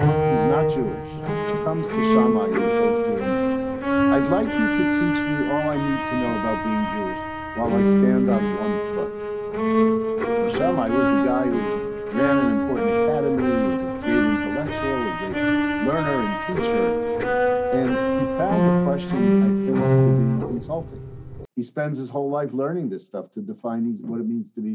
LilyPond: \new Staff \with { instrumentName = "double bass" } { \time 4/4 \tempo 4 = 94 dis2 gis4 a4 | ais4 c'4 cis'4 d'4~ | d'4 dis'2. | g4 gis2 a4 |
ais8 c'8 cis'4 gis4 cis'4 | ais4 c'4 d'4 dis'4 | d'4 dis'4 ais4 b4 | c'4 f4 g4 c4 | }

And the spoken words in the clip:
who's not Jewish comes to Shammai and says to him, "I'd like you to teach me all I need to know about being Jewish while I stand on one foot." Now, Shammai was a guy who ran an important academy, was a great intellectual, a great learner and teacher, and he found the question, I think, to be insulting he spends his whole life learning this stuff to define what it means to be